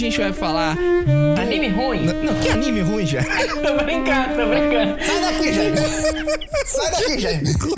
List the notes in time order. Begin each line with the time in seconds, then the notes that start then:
0.00 D4
0.36 D#4
0.74 F4
1.06 D4
1.42 D#4
3.53 D4
3.90 C4
4.27 D4
4.98 D#4